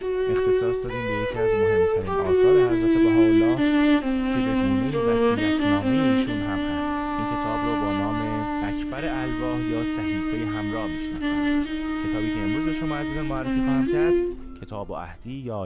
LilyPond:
\new Staff \with { instrumentName = "viola" } { \time 4/4 \tempo 4 = 134 fis'2 b'4 a'4~ | a'8 g'8 fis'4 e'2 | d'4 c'2 ais4 | dis'8 d'8 c'4 d'2~ |
d'1 | dis'1~ | dis'4 d'4 dis'2~ | dis'2 c'4 f'4 | }